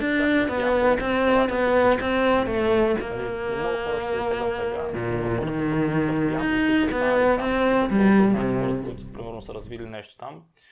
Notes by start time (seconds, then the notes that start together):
0.00 D4
0.48 B3
1.00 C4
1.49 B3
2.00 C4
2.46 A3
3.00 A#3
4.93 A#2
5.41 D#3
6.39 D#4
6.91 B3
7.39 C4
7.89 G3
8.35 C3